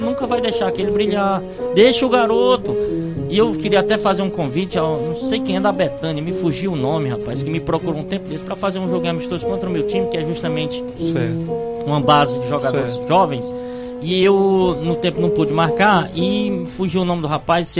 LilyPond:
\new Staff \with { instrumentName = "tuba" } { \time 4/4 \tempo 4 = 115 cis'8 b8 ais8 gis8 fis4 b8 ais8 | gis8 g8 gis8 e8 cis8 dis8 gis4~ | gis4 ais4 c'4 cis'4 | fis4 gis4 cis4 fis4~ |
fis4 b4 ais8 gis8 ais4 | b4 e4 ais4 b4~ | b2. fis4 | b8 ais8 gis4 ais8 fis8 b4 | }